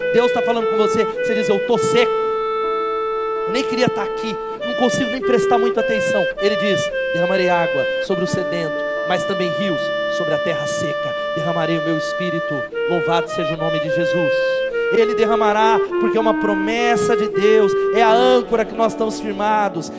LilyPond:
\new Staff \with { instrumentName = "clarinet" } { \time 4/4 \tempo 4 = 104 b'4 a'4 b'4 a'4~ | a'1 | d''4 g'4 c''4 d''4 | c''2 d''2~ |
d''1~ | d''2 ais'4 dis''8 d''8 | c''4. ais'8 gis'4 g'8 f'8 | dis'4 gis'4 g'2 | }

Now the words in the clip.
Deus está falando com você. Você diz, eu estou seco. Eu nem queria estar aqui. Não consigo nem prestar muita atenção. Ele diz: derramarei água sobre o sedento, mas também rios sobre a terra seca. Derramarei o meu espírito. Louvado seja o nome de Jesus. Ele derramará, porque é uma promessa de Deus, é a âncora que nós estamos firmados,